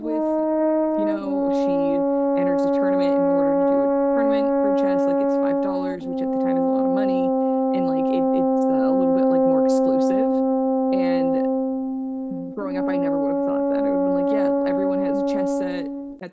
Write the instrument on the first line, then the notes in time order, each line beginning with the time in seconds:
horn
0.00 D#4
1.18 C#4
5.98 C4
12.59 C#4